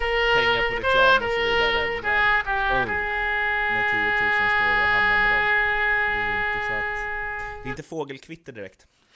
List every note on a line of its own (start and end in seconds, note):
0.00 0.80 A#4
0.82 1.20 C5
1.20 2.02 A#4
2.02 2.43 G#4
2.45 2.86 G4
2.87 7.77 G#4